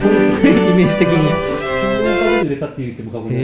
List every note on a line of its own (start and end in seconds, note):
0.00 0.39 G3
0.00 0.41 B3
0.00 0.37 D4
0.00 0.39 G4
0.37 0.80 F#3
0.37 0.80 D4
0.37 0.78 A4
0.37 1.60 D5
0.80 1.02 G3
0.80 2.02 G4
0.80 1.63 B4
1.02 1.22 F3
1.23 1.44 E3
1.45 1.64 D3
1.60 2.05 C3
1.60 2.24 C5
1.60 2.01 E5
2.02 2.43 A3
2.02 2.43 F4
2.02 2.43 F5
2.24 2.43 B4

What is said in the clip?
こういう人 イメージ的に。あのパスポのおかげで売れたって言っても過言でない。